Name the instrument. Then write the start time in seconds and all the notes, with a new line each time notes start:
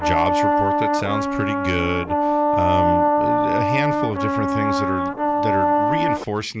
trombone
0.00 D4
1.06 C#4
2.07 D4
4.13 C#4
5.16 D4